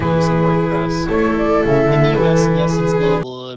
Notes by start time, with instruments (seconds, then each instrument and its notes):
0.00 double bass E3, viola E4 G#4, flute B4
1.07 double bass A3, viola A4, flute C#5
1.37 flute D5
1.64 double bass C#3, flute E5
1.87 double bass D3
2.14 double bass E3, flute B4
2.69 viola G#4
2.97 viola D4